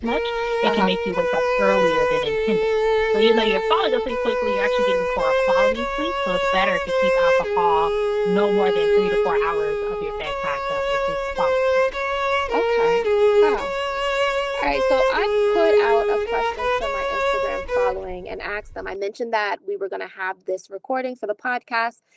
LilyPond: \new Staff \with { instrumentName = "violin" } { \time 4/4 \tempo 4 = 107 ais'2 b'2 | a'2.~ a'16 b'8.~ | b'4~ b'16 c''4 cis''4.~ cis''16~ | cis''16 c''4 gis'2~ gis'8.~ |
gis'2~ gis'16 cis''4.~ cis''16~ | cis''16 c''4 cis''4 ais'4 gis'8.~ | gis'16 cis''2 c''8. gis'4~ | gis'4 ais'8 b'8 cis''4. b'8 | }